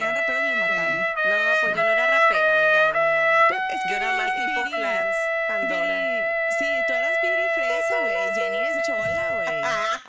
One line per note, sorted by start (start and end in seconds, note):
0.00 1.16 E5
1.16 1.75 D#5
1.76 2.33 E5
2.33 2.92 D#5
2.93 3.51 E5
3.51 4.69 F#5
4.71 9.99 E5